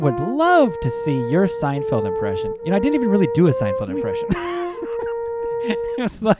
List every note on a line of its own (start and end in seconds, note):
0.00 0.41 F4
0.45 1.72 A#4
1.72 2.58 A4
2.58 3.43 A#4
3.43 3.86 C5
3.89 4.31 A#4
4.31 4.73 F4
4.73 6.03 A#4